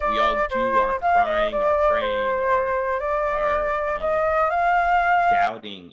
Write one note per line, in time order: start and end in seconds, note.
0.00 0.49 D5
0.50 1.00 C5
1.01 1.25 F5
1.25 1.50 D#5
1.51 2.01 D5
2.01 2.99 C5
2.99 3.99 D5
4.00 4.50 D#5
4.50 5.47 F5